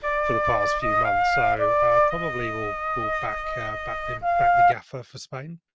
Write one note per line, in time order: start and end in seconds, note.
0.02 0.80 D5
0.80 1.04 D#5
1.04 1.56 F5
1.58 2.09 D5
2.09 4.20 D#5
4.21 4.72 F5